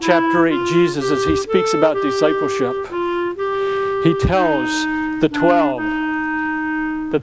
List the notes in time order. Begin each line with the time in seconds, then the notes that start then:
0.00 E4
0.47 F4
0.98 G4
1.46 A4
1.92 G4
2.89 F4
3.35 G4
4.32 D#4
5.29 D4
5.74 D#4